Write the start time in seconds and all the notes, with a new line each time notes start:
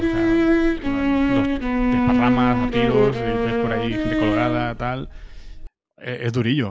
0.00 E4
0.83 C#4
1.60 B3
2.73 A#3
2.92 G#3
3.14 A#3
3.90 D#4